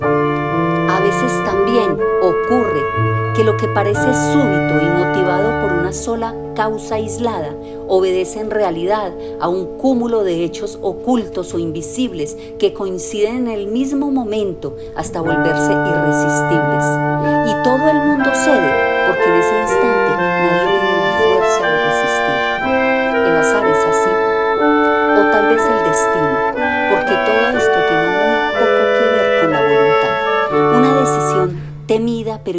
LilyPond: <<
  \new Staff \with { instrumentName = "trumpet" } { \time 4/4 \tempo 4 = 61 d''2 cis''2 | fis''2 e''2~ | e''1~ | e''2.~ e''8 fis''8~ |
fis''4. a''4 g''4 a''8~ | a''2 g''2 | a''4 fis''8 g''8 a''4 g''4 | fis''4 e''4.~ e''16 d''4~ d''16 | }
  \new Staff \with { instrumentName = "clarinet" } { \time 4/4 a'1~ | a'1~ | a'1~ | a'1~ |
a'2~ a'8 c''4. | ais'8 c''8 d''8. e''16 d''4 c''8 ais'8 | a'2. b'8 cis''8 | d''2 cis''4 a'4 | }
  \new Staff \with { instrumentName = "trombone" } { \time 4/4 f'2 e'2 | d'2 cis'2~ | cis'1~ | cis'2.~ cis'8 d'8~ |
d'2~ d'8 e'4 f'8~ | f'2. e'4~ | e'4 d'4 e'4 d'8 e'8 | fis'8 d'8 b'4 a'4 fis'4 | }
  \new Staff \with { instrumentName = "tuba" } { \time 4/4 d8 e8 f8 g8 a4 a,4 | d2 a2~ | a1~ | a2.~ a8 d8~ |
d4. d'4 c'8 ais8 a8 | g8 f8 g8 a8 ais4 c'4 | cis'4 d'4 cis'4 b4 | a4 gis4 a4 d4 | }
>>